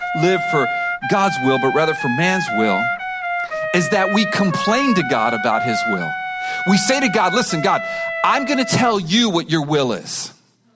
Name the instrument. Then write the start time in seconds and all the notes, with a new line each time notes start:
trumpet
0.00 F5
1.01 G5
1.98 G#5
2.47 F5
2.99 F#5
3.22 F5
3.50 D#5
4.50 C#5
4.99 F#5
5.51 F5
5.99 F#5
7.48 E5